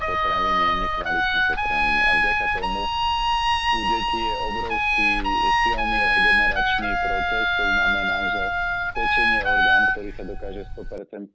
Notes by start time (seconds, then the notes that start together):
0.00 D#5
1.04 F#5
1.56 G#5
2.61 A#5
4.69 G#5
5.24 A#5
5.77 G#5
6.55 F#5
6.81 F5
8.95 G#5
9.44 F#5